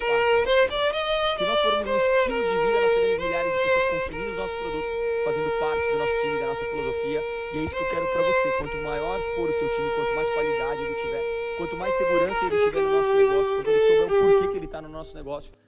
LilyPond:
\new Staff \with { instrumentName = "violin" } { \time 4/4 \tempo 4 = 132 ais'4 c''8 d''8 dis''4 d''4 | c''4 ais'2 c''4~ | c''4 ais'2.~ | ais'1~ |
ais'4 c''2 ais'4~ | ais'1~ | ais'2 c''4 ais'8 gis'8 | g'2 a'4 g'4 | }